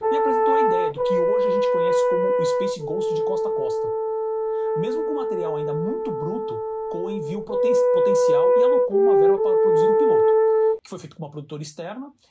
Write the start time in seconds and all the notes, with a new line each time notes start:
0.01 A4
0.96 B4
2.79 A4
7.50 B4
8.90 G4
9.36 A4